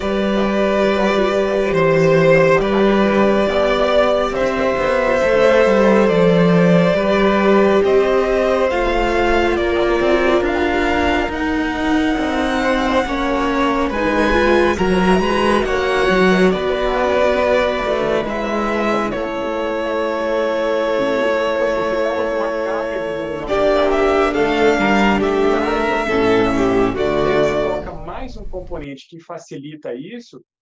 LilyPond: <<
  \new Staff \with { instrumentName = "violin" } { \time 4/4 \tempo 4 = 69 d''2 c''4 d''4~ | d''4 e''2 d''4~ | d''4 dis''4 f''4 d''4 | f''4 fis''2. |
gis''4 ais''4 fis''4 d''4~ | d''4 e''4 cis''2~ | cis''2. d''8 e''8 | f''4 e''2 d''4 | }
  \new Staff \with { instrumentName = "violin" } { \time 4/4 b'2 c''4 b'4 | d''4 c''2. | b'4 c''2 ais'4~ | ais'2~ ais'8 c''8 cis''4 |
b'4 ais'8 b'8 cis''4 b'4~ | b'2 a'2~ | a'2. g'4 | a'8 ais'8 g'8 ais'8 a'8 g'8 fis'4 | }
  \new Staff \with { instrumentName = "viola" } { \time 4/4 g'1~ | g'2 a'2 | g'2 f'2~ | f'4 dis'2 cis'4 |
dis'8 f'8 fis'2.~ | fis'4 e'2.~ | e'2. d'4~ | d'2 cis'4 a4 | }
  \new Staff \with { instrumentName = "cello" } { \time 4/4 g2 e4 g4 | b4 c'8 b8 a8 g8 f4 | g4 c'4 a4 ais8 c'8 | d'4 dis'4 c'4 ais4 |
gis4 fis8 gis8 ais8 fis8 b4~ | b8 a8 gis4 a2~ | a2. ais4 | a8 g8 a4 a,4 d4 | }
>>